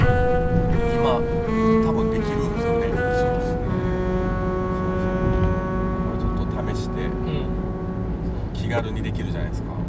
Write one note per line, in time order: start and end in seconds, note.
0.00 0.73 B3
0.74 1.46 A#3
1.46 2.19 A3
2.19 2.55 G#3
2.55 2.91 A#3
2.95 3.65 B3
3.65 8.77 F#3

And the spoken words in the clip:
今多分できるんですよねそうですね。そうそう。だからちょっと試してうん。気軽にできるじゃないですか。